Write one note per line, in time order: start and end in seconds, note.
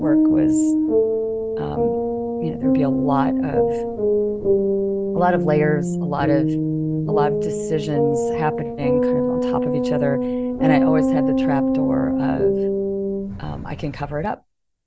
0.00 0.88 D#4
0.88 1.74 A3
1.74 2.61 A#3
2.61 3.50 C4
3.53 3.96 A#3
3.96 4.40 G#3
4.43 5.29 G3
5.29 6.17 F3
6.18 7.06 D#3
7.06 7.92 G#3
7.92 8.80 A#3
8.81 10.58 B3
10.59 12.35 C4
12.37 13.26 G3